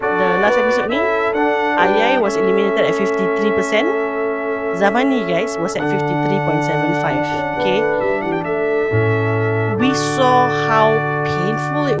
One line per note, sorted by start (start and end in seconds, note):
0.00 0.22 D4
0.00 0.90 F#4
0.00 0.44 A4
0.00 0.88 D5
0.22 0.44 C#4
0.44 0.88 B3
0.44 0.89 B4
0.88 1.32 C#4
0.88 1.34 E4
0.88 1.75 A4
0.88 1.33 E5
1.32 1.76 D4
1.32 2.22 D4
1.32 1.77 F#5
1.75 2.21 G3
1.75 2.19 B4
1.75 2.22 G5
2.19 5.76 A3
2.19 5.78 C#4
2.19 7.52 A4
2.19 5.78 E5
5.76 7.09 D3
5.76 8.89 D4
5.76 8.00 F#5
7.11 7.33 D4
7.34 7.56 C#4
7.55 7.77 B3
7.55 8.22 B4
7.77 7.99 A3
8.00 8.22 G3
8.00 8.21 E5
8.21 8.43 E3
8.21 8.43 G4
8.21 8.31 F#5
8.31 8.43 G5
8.43 8.87 A3
8.43 11.99 A4
8.43 9.77 E5
8.89 9.77 A2
8.89 9.78 C#4
9.77 11.99 D3
9.77 11.99 F#4
9.77 11.99 D5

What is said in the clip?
the last episode ni, Ayai was eliminated at 53%. Zamani guys was at 53.75. Okay. We saw how painful it